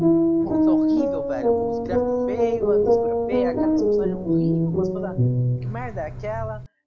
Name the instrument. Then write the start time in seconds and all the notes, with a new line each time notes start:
tuba
0.00 E4
0.50 D#4
0.96 C#4
1.42 A#3
1.91 B3
2.36 A#3
2.61 G#3
2.86 A#3
3.30 B3
3.56 D#4
3.79 G#3
4.02 F#3
4.25 E3
4.74 F#3
5.16 B2